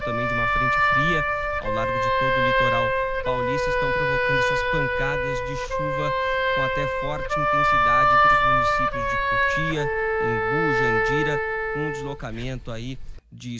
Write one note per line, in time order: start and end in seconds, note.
0.00 1.62 D5
1.63 3.24 C5
3.24 5.67 B4
5.69 7.29 C5
7.29 8.91 D5
8.91 9.72 C#5
9.76 12.19 A4